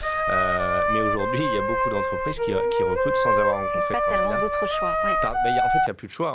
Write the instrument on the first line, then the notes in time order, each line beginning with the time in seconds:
flute
0.01 D#5
0.58 D5
1.17 C5
2.37 A#4
2.95 C5
3.52 D5
4.70 D#5
5.32 F#5